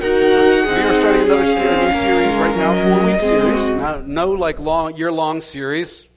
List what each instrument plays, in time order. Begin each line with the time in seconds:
0.00 cello D#4, viola F#4, violin A#4 F#5
0.62 cello C4, viola D#4, violin G#4
1.26 viola C#4, cello C#4, violin F5
1.57 cello C4
1.93 cello A#3, violin A#4
2.23 cello G#3
2.55 cello F#3, violin D#5
3.19 cello G#3, viola C4, violin G#4
3.53 violin F#4